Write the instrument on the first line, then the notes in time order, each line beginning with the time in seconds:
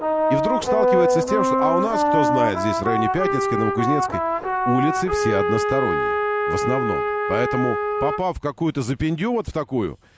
trombone
0.00 D#4
0.65 B3
1.26 C4
1.90 D4
2.53 E4
2.84 F#4
3.18 G4
3.78 F#4
4.11 E4
4.43 F#4
5.07 G#4